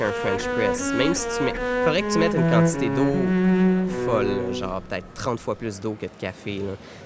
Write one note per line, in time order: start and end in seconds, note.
0.00 0.39 A#3
0.40 0.78 B3
0.78 1.16 C#4
1.16 1.55 A#3
1.56 1.95 B3
1.96 2.34 G#3
2.34 2.73 E3
2.73 3.12 C#3
3.12 3.89 F#3
3.89 4.67 B2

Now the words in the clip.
un French press. Même si tu mets. Il faudrait que tu mettes une quantité d'eau folle, là, genre peut-être 30 fois plus d'eau que de café, là,